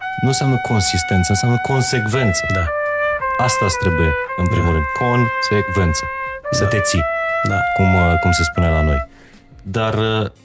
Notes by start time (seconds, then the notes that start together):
0.00 F#5
2.12 E5
2.65 D5
3.20 C5
3.72 B4
4.28 C5
6.44 D5
6.96 E5
7.50 F5
8.54 E5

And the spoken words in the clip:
nu înseamnă consistență, înseamnă consecvență. Da. Asta îți trebuie, în primul da. rând. Consecvență. Să da. te ții. Da. Cum, uh, cum se spune la noi. Dar uh,